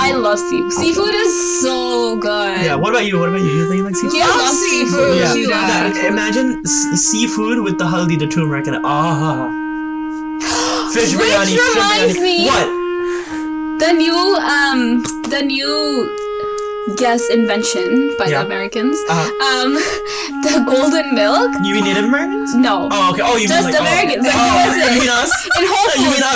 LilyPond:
\new Staff \with { instrumentName = "clarinet" } { \time 4/4 \tempo 4 = 77 f'1 | g'4 f'2 dis'4~ | dis'8 d'8 dis'2.~ | dis'1 |
f'4 dis'2. | gis'2 ais'2 | gis'2 cis'2~ | cis'2 c'8 ais8 c'4 | }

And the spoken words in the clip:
I love seafood. Seafood is so good. yeah. What about you? What about you? You think you like seafood? Yeah, I Love seafood. seafood. Yeah. Yeah. seafood. Imagine seafood with the haldi, the turmeric, and ah, fish Which biryani. shrimp reminds biryani. me- What? The new um the new guess invention by Yeah. the Americans. Uh-huh. Um the golden milk? You mean Native Americans? No. Oh, okay. Oh, you Just mean like, Americans. Oh, Like, oh, listen. you mean us? In Whole You mean Foods.